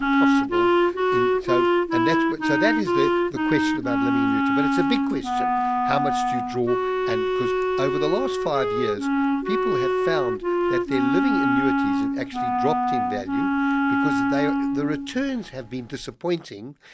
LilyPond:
\new Staff \with { instrumentName = "clarinet" } { \time 4/4 \tempo 4 = 127 cis'4 f'4 fis'4 f'4 | e'4 dis'4 f'4 dis'4 | cis'2. b4~ | b2 fis'2~ |
fis'2 gis'4 cis'4 | fis'2 f'4 cis'4~ | cis'2 b2 | cis'1 | }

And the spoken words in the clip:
possible in so and that's so that is the the question about living annuity. But it's a big question: how much do you draw? And because over the last five years, people have found that their living annuities have actually dropped in value because they the returns have been disappointing,